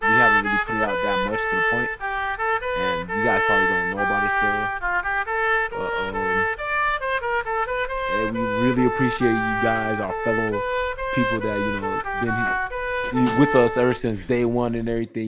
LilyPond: \new Staff \with { instrumentName = "oboe" } { \time 4/4 \tempo 4 = 137 a'4 gis'8 a'8 b'4 a'4~ | a'8 g'4 a'8 b'4 a'4~ | a'4 g'2 f'8 g'8 | a'4 ais'4 a'4 d''4 |
c''8 ais'8 a'8 b'8 c''4 b'4 | a'4 g'2 a'4 | b'4 c''4 b'4 a'8 g'8 | fis'4 b'4 a'2 | }